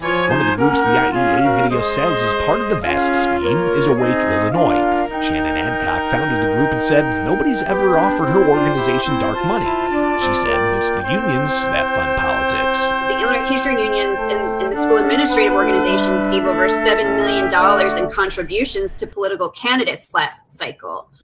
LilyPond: <<
  \new Staff \with { instrumentName = "flute" } { \time 4/4 \tempo 4 = 106 gis''4 fis''4 f''4 dis''4~ | dis''4 f''4 cis''4 dis''4 | f''4 g''2.~ | g''1~ |
g''8 a''2 g''4.~ | g''1~ | g''2 fis''2 | e''2. d''4 | }
  \new Staff \with { instrumentName = "oboe" } { \time 4/4 cis''8 c''8 ais'4 gis'8 ais'8 c''4~ | c''4 gis'4 ais'4 gis'4 | ais'1~ | ais'4. g'4 c''4.~ |
c''4. d''2 c''8~ | c''1~ | c''2 a'4 b'4~ | b'4 a'4. g'8 fis'4 | }
  \new Staff \with { instrumentName = "clarinet" } { \time 4/4 f'8 dis'8 cis'8 dis'8 f'8 fis'8 gis'4~ | gis'4 f'2 dis'4 | f'4 dis'2.~ | dis'4. g'8 d'8 e'8 f'8 g'8 |
e'8 f'2. e'8~ | e'1~ | e'2 d'2~ | d'2 cis'4 a4 | }
  \new Staff \with { instrumentName = "bassoon" } { \time 4/4 f4 ais4 cis'4 gis4~ | gis4 cis'4 ais4 c'4 | d'4 dis'2 dis4~ | dis4. b4 c'8 d'8 e'8 |
c'8 f'8 e'8 d'8 c'8 ais4 c'8~ | c'1~ | c'4 a4 d'8 cis'8 b8 a8 | g4 a4 a,4 d4 | }
>>